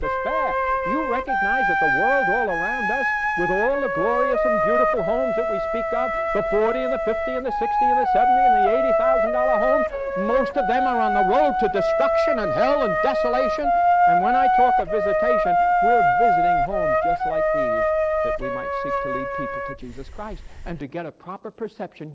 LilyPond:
\new Staff \with { instrumentName = "flute" } { \time 4/4 \tempo 4 = 97 c''2 g''2 | gis''2 cis''4 dis''4 | e''1 | gis''4 fis''4 e''4 dis''4 |
cis''4 fis''2 e''4 | dis''2 f''4 fis''4 | dis''4 f''2 dis''8 f''16 fis''16 | dis''4.~ dis''16 cis''2~ cis''16 | }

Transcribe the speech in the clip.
despair. Do you recognize that the world all around us, with all the glorious and beautiful homes that we speak of, the 40 and the 50 and the 60 and the 70 and the $80,000 homes, most of them are on the road to destruction and hell and desolation. And when I talk of visitation, we're visiting homes just like these that we might seek to lead people to Jesus Christ and to get a proper perception.